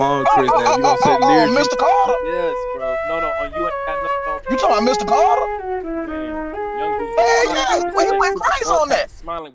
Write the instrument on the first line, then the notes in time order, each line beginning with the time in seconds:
flute
0.00 C#5
0.46 B4
2.79 E5
3.51 D#5
3.70 C#5
4.45 C5
4.65 G#4
5.58 F#4
5.83 E4
6.07 D#4
6.53 G#4
6.98 A#4
7.42 D#4
7.68 F4
7.92 G4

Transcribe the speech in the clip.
on, Chris. Oh, now oh, you gonna oh, say the oh, oh, lyrics? you- Mr. Carter? Yes, bro. No, no, on you ain't got nothing on You talking about Mr. Carter? man. Young dudes Hell wild yeah. Well, he went crazy on that. hat, Smiling